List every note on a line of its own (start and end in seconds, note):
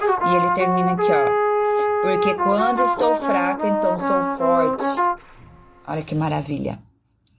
0.00 0.08 G#4
0.08 0.18 F#4
0.20 0.59 F4
0.59 0.97 F#4
0.97 2.37 G#4
2.37 2.57 F4
2.58 2.77 F#4
2.77 2.97 F4
3.00 3.20 D#4
3.20 3.58 C#4
3.58 3.98 D#4
3.99 4.38 C#4
4.38 4.78 C4
4.80 4.96 C#4
4.96 5.16 F4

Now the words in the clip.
E ele termina aqui, ó. Porque quando estou fraco, então sou forte. Olha que maravilha.